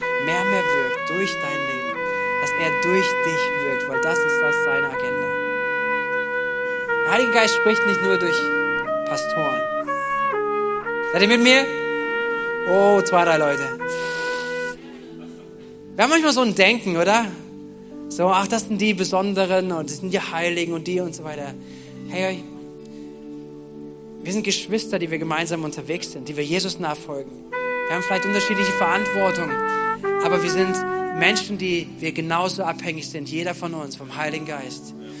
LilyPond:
\new Staff \with { instrumentName = "trumpet" } { \time 4/4 \tempo 4 = 61 b'4 cis''4 b'2 | ais'4 b'2 ais'4~ | ais'4 dis''4 cis''8 gis'8 ais'4~ | ais'2 b'4 a'4~ |
a'1~ | a'1~ | a'1 | b'2 a'8 g'8 fis'4 | }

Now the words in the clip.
mehr und mehr wirkt durch dein Leben, dass er durch dich wirkt, weil das ist das seine Agenda. Der Heilige Geist spricht nicht nur durch Pastoren. Seid ihr mit mir? Oh, zwei, drei Leute. Wir haben manchmal so ein Denken, oder? So, ach, das sind die Besonderen und das sind die Heiligen und die und so weiter. Hey, wir sind Geschwister, die wir gemeinsam unterwegs sind, die wir Jesus nachfolgen. Wir haben vielleicht unterschiedliche Verantwortung, aber wir sind Menschen, die wir genauso abhängig sind, jeder von uns, vom Heiligen Geist.